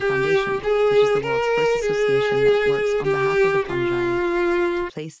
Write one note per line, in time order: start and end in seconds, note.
0.00 0.61 G4
0.63 1.22 G#4
1.22 1.81 A#4
1.81 3.04 G#4
3.04 3.65 G4
3.68 4.90 F4